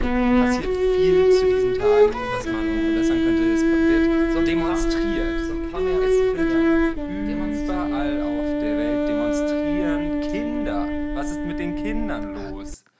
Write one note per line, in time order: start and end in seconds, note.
0.02 0.62 B3
0.62 1.79 F#4
1.79 2.09 G#4
2.13 2.44 B4
2.44 5.74 E4
5.74 6.35 F#4
6.36 6.95 E4
6.95 12.71 D4